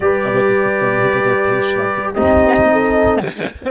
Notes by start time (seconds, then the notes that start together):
0.00 G3 G4 B4 D5
2.13 C4 D#4 G4 D#5
2.72 A4